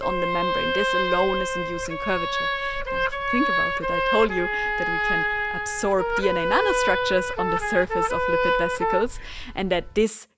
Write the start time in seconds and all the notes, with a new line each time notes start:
0.00 C5
1.89 C#5
2.85 C5
3.11 C#5
3.81 C5
4.28 G#4
5.98 A#4
6.21 B4
7.36 A4
7.60 G#4
7.89 A4
8.09 B4
8.79 A4